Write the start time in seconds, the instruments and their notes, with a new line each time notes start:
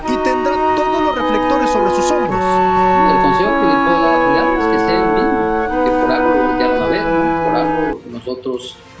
0.00 bassoon D#4, clarinet F#4, oboe D#5, flute A#5
1.14 bassoon B3, clarinet D#4, flute G#5
1.73 clarinet F4
2.28 bassoon F#3, clarinet F#4, oboe C#5, flute A5
3.42 bassoon C#4, clarinet E4, flute G#5
4.00 bassoon B3
4.55 bassoon A3, flute F#5
5.65 bassoon B3, clarinet D#4
5.71 oboe B4
6.80 bassoon E3, clarinet E4, flute G#5
7.41 clarinet D#4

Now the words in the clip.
y tendrá todos los reflectores sobre sus hombros. El consejo que le puedo dar a Julián es que sea el mismo, que por algo lo voltearon a ver, ¿no? Por algo nosotros